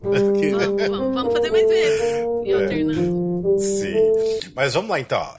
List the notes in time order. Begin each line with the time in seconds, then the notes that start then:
0.03 G3
0.98 C4
1.23 A#3
1.50 A3
1.99 A#3
2.45 G3
2.70 D#3
2.96 F3
3.43 G3
3.92 A3